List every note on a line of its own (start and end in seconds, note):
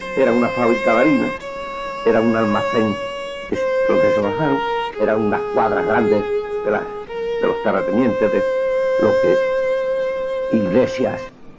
0.00 1.39 C5
1.39 3.51 C#5
3.53 4.22 C5
4.22 4.93 A#4
4.93 7.05 G#4
7.07 7.76 A#4
7.76 11.29 C5